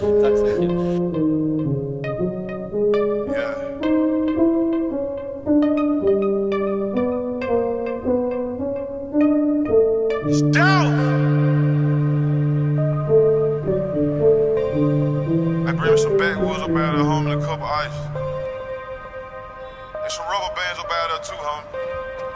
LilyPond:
\new Staff \with { instrumentName = "tuba" } { \time 4/4 \tempo 4 = 110 gis4 f4 dis4 cis4 | fis4 gis4 cis'4 dis'4 | e'4 cis'4 d'4 g4~ | g8. b4 ais4 b4 cis'16~ |
cis'8. d'4 a4 d4~ d16~ | d1 | a4 fis8 d8 a4 d4 | e4 a8 g8 fis8 e8 d4 | }